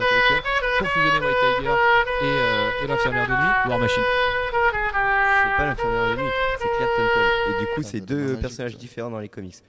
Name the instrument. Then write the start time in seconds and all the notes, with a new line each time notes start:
oboe
0.00 B4
0.44 C#5
0.61 B4
0.83 C#5
1.20 B4
1.64 A#4
2.05 B4
2.88 A#4
3.11 G#4
3.28 F#4
3.70 B4
4.52 A#4
4.72 G#4
4.92 G4
5.78 A#4
6.16 C5
6.59 A#4